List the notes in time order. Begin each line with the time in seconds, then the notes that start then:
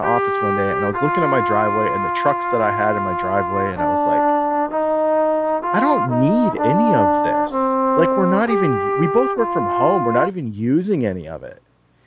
0.03 G4
0.94 F4
3.76 D4
4.70 D#4
5.62 F4
6.09 D#4
6.58 D4
7.50 C4
8.47 G4
9.37 F4